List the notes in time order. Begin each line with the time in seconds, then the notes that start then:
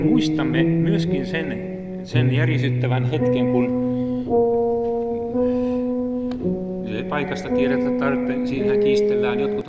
0.00 D#3
0.53 E3
1.06 F#3
2.13 B2
3.18 B3
4.29 A#3
5.32 B3
6.42 F#3
7.48 B3
8.57 G#3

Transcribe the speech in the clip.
muistamme myöskin sen, sen järisyttävän hetken, kun ei paikasta tiedetä tarpeen, siinähän kiistellään, jotkut